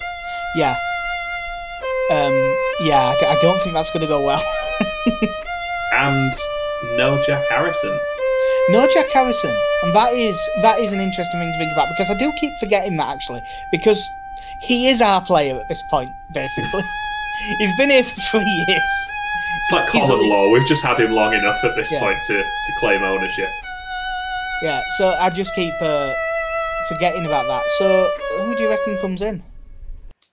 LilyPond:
\new Staff \with { instrumentName = "violin" } { \time 4/4 \tempo 4 = 66 f''2 c''4 d''4 | dis''2 f''4 d''4~ | d''4 c''4 d''4 dis''4 | f''2 g''2~ |
g''2 gis''2 | g''4 gis''4 ais''4 fis''4 | gis''2 fis''2 | e''2 d''4 cis''4 | }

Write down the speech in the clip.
Yeah. Um. Yeah, I don't think that's going to go well. And no Jack Harrison. No Jack Harrison, and that is that is an interesting thing to think about because I do keep forgetting that actually because he is our player at this point. Basically, he's been here for three years. It's like common only- law. We've just had him long enough at this Yeah. point to, to claim ownership. Yeah, so I just keep uh, forgetting about that. So who do you reckon comes in?